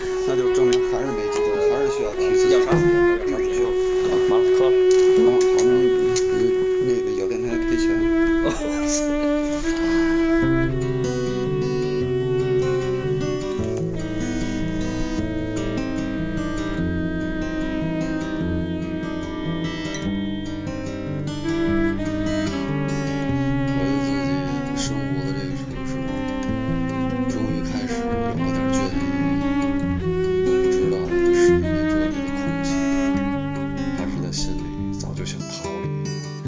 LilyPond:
\new Staff \with { instrumentName = "viola" } { \time 4/4 \tempo 4 = 56 fis'4 gis'4 fis'8 f'8 fis'4~ | fis'2. e'4 | d'4 e'4 fis'2~ | fis'4 dis'2.~ |
dis'1 | e'8 dis'8 cis'2. | c'2 ais8 c'8 cis'4 | fis'4 f'8 dis'8 cis'2 | }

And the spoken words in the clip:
那就证明还是没记住，还是需要提词。要啥词要啥词就完了，磕了。好，好，你嗯那个咬电台赔钱。我对自己生活的这个城市，终于开始有了点倦意。我不知道是因为这里的空气，心里早就想逃离。